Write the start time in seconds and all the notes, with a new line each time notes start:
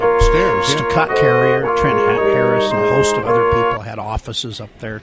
0.00 A#3 F4 A#4 C#5
1.07 A3 F#4 C5 D#5
1.60 A#3 F4 A#4 C#5
1.89 G#3
2.16 G3 D#4
2.70 G#3 G#4 C5
3.24 A#3 F4 A#4 C#5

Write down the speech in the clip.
upstairs. Yeah. Scott Carrier, Trent ha- Harris, and a host of other people had offices up there